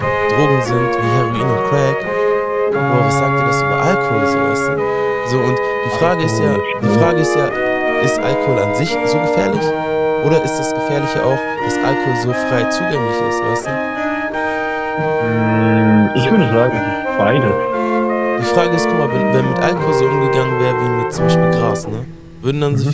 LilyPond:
<<
  \new Staff \with { instrumentName = "trumpet" } { \time 4/4 \tempo 4 = 88 dis''4 cis''4 dis''2 | f''2. dis''4~ | dis''2 d''4 dis''4 | f''2 g''2~ |
g''8 gis''8 ais''4 gis''4 ais''4 | gis''4 g''2.~ | g''2 f''8 dis''8 d''4 | dis''8 d''8 c''2 d''4 | }
  \new Staff \with { instrumentName = "saxophone" } { \time 4/4 c''4 cis''2 c''4 | cis''2. b'4~ | b'2 ais'8 gis'8 fis'4 | b'4 ais'2.~ |
ais'2 dis''4 d''4 | dis''4 ais'2.~ | ais'4 c''2 ais'4~ | ais'2 a'4 g'4 | }
  \new Staff \with { instrumentName = "horn" } { \time 4/4 gis'4 f'4 ais'4 gis'4~ | gis'1~ | gis'2 f'4 dis'4~ | dis'4 d'4 dis'2~ |
dis'4 f'4 dis'4 f'4 | dis'1~ | dis'2 f'2 | dis'8 f'8 g'4 fis'4 b4 | }
  \new Staff \with { instrumentName = "double bass" } { \time 4/4 gis4 ais8 gis8 fis4 gis4 | cis2 cis'4 gis4~ | gis2 ais4 b8 ais8 | gis4 ais4 dis2 |
dis'4 d'4 c'4 ais4 | c'8 d'8 dis'4 dis2 | dis'8 d'8 c'8 ais8 a4 ais8 a8 | g8 f8 dis2 e4 | }
>>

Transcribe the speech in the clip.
Drogen sind wie Heroin und Crack. Bro, was sagt dir das über Alkohol so, weißt du? So, und die Frage ist ja, Alkohol ist die schlimm. Frage ist ja, ist Alkohol an sich so gefährlich? Oder ist das Gefährliche auch, dass Alkohol so frei zugänglich ist, weißt du? Mm, Ich So. würde sagen, es ist beides. Die Frage ist, guck mal, wenn, wenn mit Alkohol so umgegangen wäre wie mit zum Beispiel Gras, ne? Würden dann so Mhm.